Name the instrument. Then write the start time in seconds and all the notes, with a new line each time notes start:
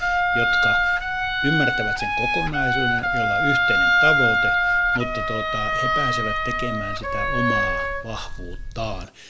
oboe
0.00 F5
1.00 F#5
1.99 G#5
2.52 F#5
3.02 F5
4.99 D#5
7.02 C#5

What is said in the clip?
jotka ymmärtävät sen kokonaisuuden, jolla on yhteinen tavoite, mutta tuota, he pääsevät tekemään sitä omaa vahvuuttaan.